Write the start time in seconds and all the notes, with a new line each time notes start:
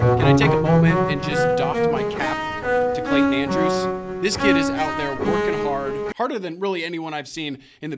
0.00 B2
0.21 C#3
0.45 D#3
0.66 E3
0.87 F#3
1.30 B3
1.73 A#3
1.95 G#3
2.19 D#4
2.62 B3
3.05 C#4
3.47 F#3
4.38 C#4
4.76 D#4
5.23 G#3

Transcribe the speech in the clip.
Can I take a moment and just doff my cap to Clayton Andrews? This kid is out there working hard, harder than really anyone I've seen in the